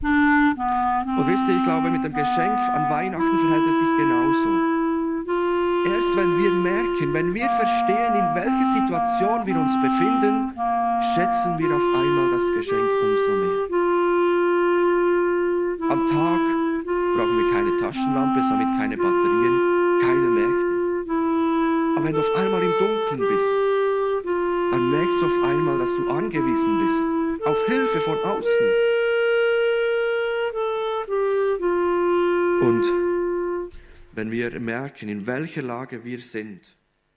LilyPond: \new Staff \with { instrumentName = "clarinet" } { \time 4/4 \tempo 4 = 57 d'8 b8 c'4 b4 e'4~ | e'4 f'2 ais4 | c'8 ais8 c'4 ais4 f'4 | g'4 f'2 e'4 |
f'4 c'4 f'2 | e'4 a'4 g'4 f'4~ | f'4 e'4 a'4 ais'4~ | ais'4 a'8 g'8 f'2 | }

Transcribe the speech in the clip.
Und wisst ihr, ich glaube, mit dem Geschenk an Weihnachten verhält es sich genauso. Erst wenn wir merken, wenn wir verstehen, in welcher Situation wir uns befinden, schätzen wir auf einmal das Geschenk umso mehr. Am Tag brauchen wir keine Taschenlampe, somit keine Batterien, keiner merkt es. Aber wenn du auf einmal im Dunkeln bist, dann merkst du auf einmal, dass du angewiesen bist auf Hilfe von außen. Und wenn wir merken, in welcher Lage wir sind,